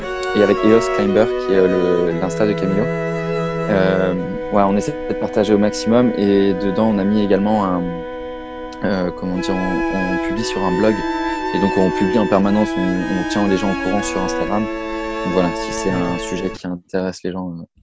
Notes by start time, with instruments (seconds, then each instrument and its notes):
0.00 cello A#3, viola F#4, violin C#5 F#5
0.56 violin E5
1.06 cello B3, violin B4 D#5
2.09 cello E3, viola G#4, violin E5
4.16 cello B3, viola D#4, violin F#5
9.33 viola E4, cello E4, violin G#5
10.36 cello D#4, viola F#4, violin A5
10.87 viola E4
11.38 viola F#4
12.42 viola E4, cello E4, violin G#5
12.97 cello D#4
13.45 cello C#4, violin C#5
13.99 cello B3
14.47 cello A3, violin A5